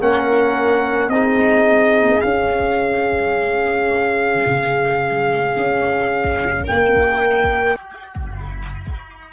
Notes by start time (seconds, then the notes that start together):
0.00 A#3 C#4 A#4 F#5
1.08 C4 D#4 G#4 D#5
2.20 C#4 F5
4.46 C#3
5.56 C#4
6.67 A#3 A#4 G5